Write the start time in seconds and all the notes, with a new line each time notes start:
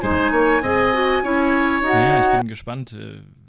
0.00 G#3 D#4 C5 G#5
0.31 A#3 C#5
0.61 C4 G#4 D#5
0.93 F#4
1.23 C#4 E4 C#5
1.81 D#4 F#4 F#5